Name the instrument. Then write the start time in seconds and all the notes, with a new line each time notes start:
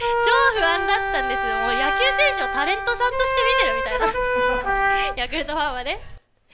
oboe
0.00 A#4
0.55 G4
3.11 C5
3.90 B4
3.99 A4
4.13 B4
4.64 G4